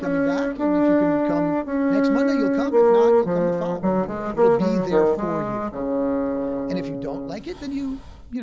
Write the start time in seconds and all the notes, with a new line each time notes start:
0.00 C#4
0.58 D4
1.65 C#4
2.71 A#3
3.24 F3
3.82 F#3
4.06 G#3
4.35 A#3
4.58 F#3
4.90 D#3
5.16 G#3
5.71 C#3